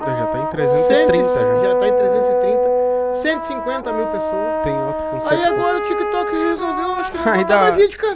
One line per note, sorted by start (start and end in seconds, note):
0.00 0.55 D#4
0.55 3.28 B3
3.28 3.83 E4
3.84 5.47 D#4
5.47 6.57 G#4
6.57 7.12 F#4
7.13 7.67 E4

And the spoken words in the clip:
Já tá em 330 cento e- já. Já tá em 330. 150 mil pessoas. Tem outro com Aí agora o TikTok resolveu, acho que não botar mais vídeo, cara.